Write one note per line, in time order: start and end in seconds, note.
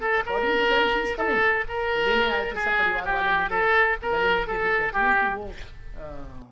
0.00 0.23 A4
0.25 1.17 A#4
1.17 1.64 A4
1.68 2.55 A#4
2.55 3.01 G#4
3.05 3.50 G4
3.50 3.97 A4
4.01 4.46 A#4
4.46 4.92 A4
4.92 5.39 G4